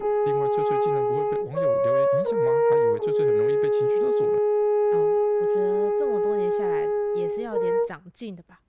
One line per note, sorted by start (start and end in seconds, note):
0.00 1.49 G#4
1.53 2.25 C#5
2.25 2.99 A#4
2.99 7.49 G#4
7.52 7.89 A#4